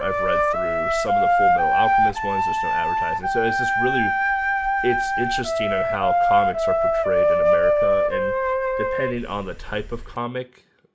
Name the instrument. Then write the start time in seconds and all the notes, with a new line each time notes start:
flute
0.00 D5
0.53 E5
1.06 F5
1.57 G5
2.14 A5
3.21 G5
5.44 E5
5.99 F5
6.52 E5
7.04 D5
8.10 C5